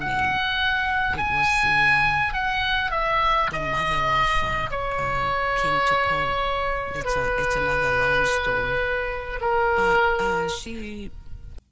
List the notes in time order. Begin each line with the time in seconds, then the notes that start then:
0.00 F#5
1.17 G#5
2.33 F#5
2.91 E5
3.52 D#5
4.70 C#5
7.04 B4
9.41 A#4